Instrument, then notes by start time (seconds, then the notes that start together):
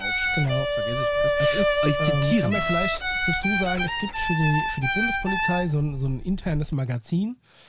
violin
0.00 F#5
0.48 D5
2.50 E5
3.00 F#5
3.42 G5
3.65 F#5
3.78 G5
3.87 A#5
4.13 A5
4.81 G5
5.25 A5